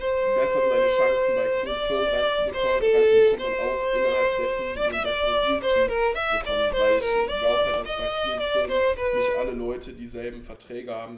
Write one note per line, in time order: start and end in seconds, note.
0.00 1.66 C5
1.66 2.50 D5
2.53 2.80 C5
2.80 3.36 A4
3.38 4.76 C5
4.76 4.90 D5
4.92 5.04 E5
5.04 5.60 D5
5.62 5.88 C5
5.88 6.15 A#4
6.15 6.43 E5
6.45 6.72 D5
6.72 7.00 C5
7.00 7.27 A#4
7.27 7.84 D5
7.85 8.39 D#5
8.39 8.67 D5
8.68 8.96 C5
8.96 9.52 B4